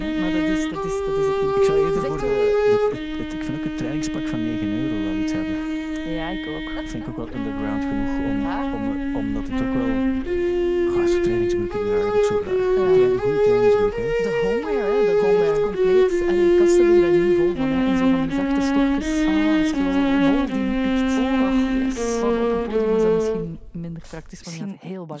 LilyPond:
\new Staff \with { instrumentName = "viola" } { \time 4/4 \tempo 4 = 82 dis'4 g'2 gis'4 | dis'1~ | dis'2 cis'2~ | cis'4 c'4 f'2 |
gis'4 fis'4 gis'4 ais'4 | gis'4. fis'8 f'2 | c'4 cis'4 dis'4 cis'4 | c'2 ais4 a4 | }